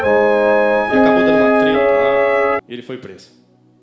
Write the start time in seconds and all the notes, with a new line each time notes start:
0.00 G#3 D#4 C5 G#5
0.88 C4 G#4 D#5
1.73 C#4 C#5 E5